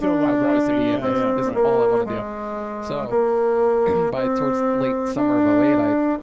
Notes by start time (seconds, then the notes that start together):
0.00 D4
1.01 C4
1.54 A#3
2.05 G#3
3.09 A#3
4.14 C4
5.15 D4